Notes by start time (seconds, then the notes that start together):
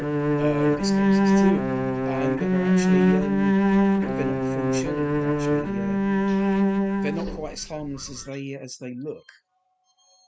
0.00 D3
0.79 G3
1.56 C3
2.40 F#3
3.21 G3
4.05 C3
4.84 D3
5.64 G3